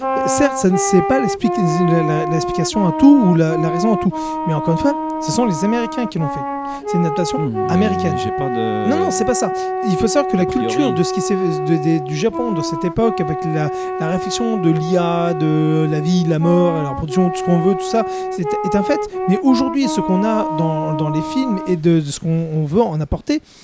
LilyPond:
\new Staff \with { instrumentName = "saxophone" } { \time 4/4 \tempo 4 = 88 c'4 g'4 f'2 | dis'4 f'4 dis'2~ | dis'4 cis'4 gis'4 fis'4~ | fis'1~ |
fis'2 e'4 fis'4~ | fis'1 | cis'4 fis'2 gis'4 | fis'8 e'8 dis'2. | }